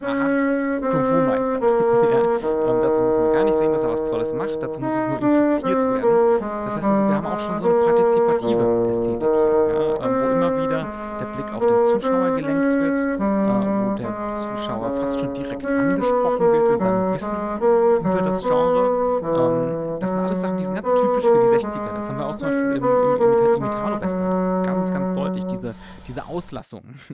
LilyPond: \new Staff \with { instrumentName = "bassoon" } { \time 4/4 \tempo 4 = 75 cis'4 c'4 ais4 dis4~ | dis2 dis'8 d'8 c'8 ais8 | gis8 g8 gis8 ais4 ais,4 dis8~ | dis8 c'4 gis4 ais8 c'8 cis'8~ |
cis'8 g4 gis4 cis4 cis'8 | b8 ais8 fis8 gis8 ais8 fis8 b4 | e4 fis4 b8 ais8 gis4 | cis'8 b8 ais8 gis8 fis2 | }